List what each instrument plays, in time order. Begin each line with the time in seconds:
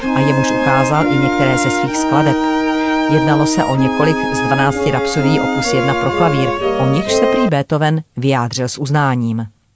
0.00 tuba C4, saxophone D#4, violin C5 G#5
0.93 tuba D4, saxophone F4, violin A#4 F5
1.87 saxophone D#4, tuba D#4, violin G5
3.52 violin A#5
3.75 tuba C4, violin G#4 G#5
4.69 saxophone C#4, tuba C#4, violin F5
5.17 tuba C4, saxophone D#4
5.63 tuba A#3, saxophone F4, violin C#5
6.10 tuba G#3
6.57 tuba G3, saxophone A#3, violin D#5
7.04 tuba A3, saxophone C4, violin C5